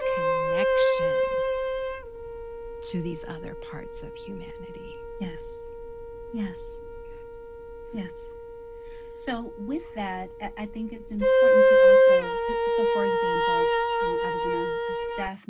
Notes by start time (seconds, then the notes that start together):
0.00 C5
2.02 A#4
11.20 C5
12.21 A#4